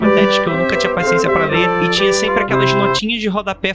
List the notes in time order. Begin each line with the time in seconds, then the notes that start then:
0.00 G3 G4 B4 D5
0.47 C4 C5 E5
0.73 B3
0.97 A3 C4 F5
1.25 G3 E5
1.49 F3 A4 D5
1.96 G3 G4 B4
2.27 F4
2.48 C3 E4 G4 C5